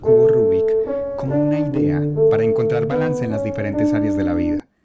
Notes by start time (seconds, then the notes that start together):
0.04 A3
0.86 C#4
1.30 D4
1.72 D3
2.15 A3
2.90 B3
3.30 C#4
3.73 D4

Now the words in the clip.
cubo Rubik como una idea para encontrar balance en las diferentes áreas de la vida.